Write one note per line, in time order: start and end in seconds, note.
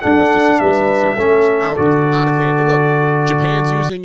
0.00 1.16 D4
0.00 0.60 D4
0.00 0.58 A4
0.00 0.59 F#5
0.59 1.17 G3
0.59 1.15 B4
0.59 1.74 E5
1.15 1.75 A3
1.15 1.76 C#4
1.15 3.89 A4
1.76 3.90 D3
1.76 3.90 F#4
1.76 3.90 D5